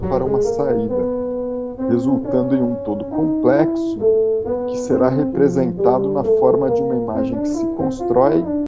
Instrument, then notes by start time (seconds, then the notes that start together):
tuba
0.01 F#3
0.24 G#3
0.44 A#3
0.88 B3
1.78 C4
2.24 C#4
3.11 D#4
3.54 E4
4.00 A3
4.45 B3
4.90 C4
5.32 F3
5.77 G3
6.23 A3
6.67 A#3
7.14 C4
7.32 D4
7.54 E4
7.79 C4
7.99 F4
8.23 E4
8.45 D4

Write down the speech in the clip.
para uma saída, resultando em um todo complexo que será representado na forma de uma imagem que se constrói